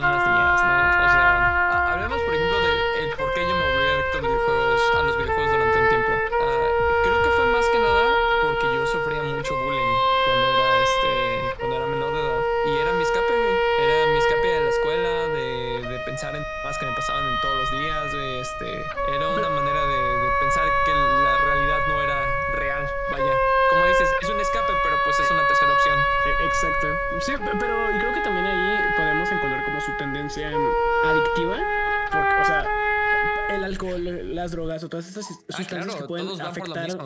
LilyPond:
\new Staff \with { instrumentName = "oboe" } { \time 4/4 \tempo 4 = 57 f'2 ais'4 c''4 | ais'4 a'4 ais'2~ | ais'4 c''2 ais'4~ | ais'2. dis''4~ |
dis''2 cis''2~ | cis''2 c''4 cis''4~ | cis''2 gis'2~ | gis'4 ais'4 gis'8 g'8 gis'4 | }